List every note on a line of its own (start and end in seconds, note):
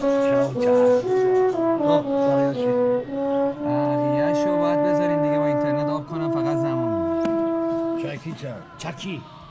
0.00 0.50 C#4
0.55 1.03 B3
1.03 1.53 F#4
1.53 1.78 E4
1.78 2.02 D4
2.02 2.53 C#4
2.53 3.04 B3
3.05 3.54 C#4
3.54 6.09 D4
6.10 8.13 E4